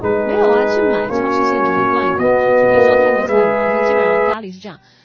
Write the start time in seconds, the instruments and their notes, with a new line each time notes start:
0.00 tuba G#3, trombone D#4, horn G#4, trumpet B4
1.08 tuba A#3, trombone C#4, horn F#4, trumpet C#5
2.17 tuba B3, trombone B3, trumpet D#5
2.74 tuba A#3
3.25 tuba G#3, trombone G#4, horn B4, trumpet E5